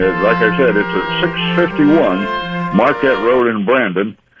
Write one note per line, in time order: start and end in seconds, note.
0.00 1.03 F3
0.00 0.68 F4
0.00 0.67 A4
0.00 2.72 C5
0.68 2.04 G4
0.68 1.36 A#4
1.04 1.36 E3
1.36 1.70 F3
1.36 1.70 A4
1.70 2.04 G3
1.70 2.03 A#4
2.03 2.40 A3
2.03 3.40 F4
2.03 2.71 C5
2.41 2.72 F3
2.72 3.40 A#3
2.72 3.40 A#4
2.72 3.40 D5